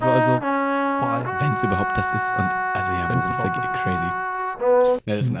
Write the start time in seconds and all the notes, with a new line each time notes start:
0.00 D#4
0.41 C#4
1.25 F#4
4.59 B3